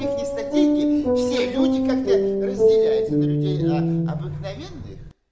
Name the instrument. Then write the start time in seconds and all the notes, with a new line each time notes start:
tuba
0.00 C#4
0.51 D4
1.04 B3
1.53 C4
2.05 G3
2.57 A3
3.08 D3
3.58 E3